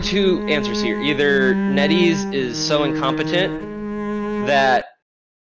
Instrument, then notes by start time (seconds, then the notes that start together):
cello
0.02 G#3
1.19 G3
2.40 D#3
3.59 G#3